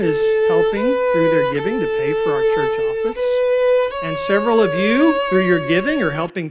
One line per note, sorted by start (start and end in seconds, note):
0.00 0.75 A4
0.75 1.54 B4
1.57 3.15 A4
3.15 3.90 B4
3.90 6.27 C#5